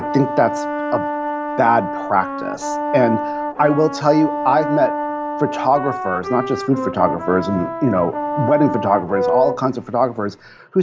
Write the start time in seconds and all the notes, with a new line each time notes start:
0.00 D4
2.14 C#4
2.59 D4
3.56 C#4
4.04 D4
5.74 F#4
6.23 G4
6.71 C4
6.94 D4
7.17 E4
8.11 D4
9.10 B3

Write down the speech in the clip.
think that's a bad practice. And I will tell you, I've met photographers, not just food photographers and you know wedding photographers, all kinds of photographers who